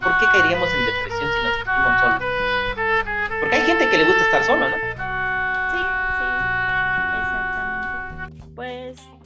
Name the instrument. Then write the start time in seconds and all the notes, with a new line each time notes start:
oboe
0.01 F#4
0.53 B4
1.09 A#4
1.65 F#4
2.20 B4
2.76 A4
3.05 G#4
3.29 A4
4.98 F#4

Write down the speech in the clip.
¿Por qué caeríamos en depresión si nos sentimos solos? Porque hay gente que le gusta estar sola, ¿no? Sí, sí, exactamente. Pues